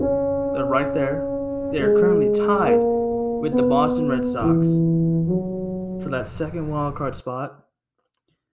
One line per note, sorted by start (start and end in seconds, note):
0.00 1.76 C#4
1.80 2.64 G#3
2.64 3.52 A#3
3.52 4.40 B3
4.41 5.27 E3
5.27 6.16 F#3